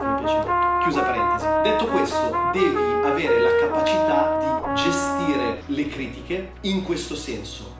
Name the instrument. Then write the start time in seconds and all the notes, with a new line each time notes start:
trombone
0.00 C#4
0.23 D#4
0.47 F4
0.95 F#4
1.16 F4
1.40 D#4
1.87 C#4
2.10 D#4
2.32 F4
2.56 G4
2.74 G#4
3.26 A#4
3.70 D#4
4.64 C#4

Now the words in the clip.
che mi piace molto. Chiusa parentesi. Detto questo, devi avere la capacità di gestire le critiche in questo senso.